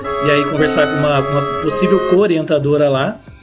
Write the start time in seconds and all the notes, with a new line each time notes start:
0.00 C#4 G#4 C#5 E5
0.55 C4 A4 D#5 F#5
1.09 C#4 G#4 C#5 E5
1.66 G#3 C5 D#5
1.93 F#4